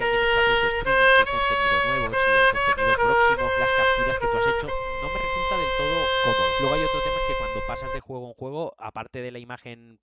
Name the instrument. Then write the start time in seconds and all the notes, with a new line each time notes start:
oboe
0.00 A#4
0.85 C5
1.25 C#5
2.12 C5
2.54 C#5
2.77 C5
2.97 A#4
3.37 C5
4.20 A#4
4.67 C5